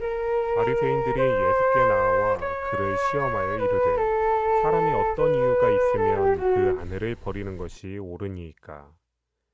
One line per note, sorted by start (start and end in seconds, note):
0.00 1.17 A#4
1.17 2.37 C5
2.40 3.59 C#5
3.59 3.96 B4
3.96 5.16 A4
5.17 5.97 B4
5.97 6.16 A4
6.16 6.36 G4
6.37 6.77 F#4